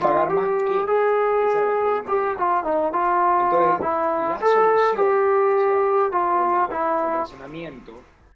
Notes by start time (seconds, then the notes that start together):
0.00 F4
0.29 G4
0.87 G#4
2.08 G4
2.38 F4
2.63 D#4
2.92 F4
3.82 E4
4.41 A4
4.95 G4
6.11 F4
6.70 E4